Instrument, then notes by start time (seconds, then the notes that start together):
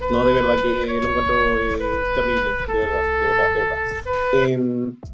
oboe
0.00 B4
0.87 C#5
1.79 B4
2.67 A4
4.05 B4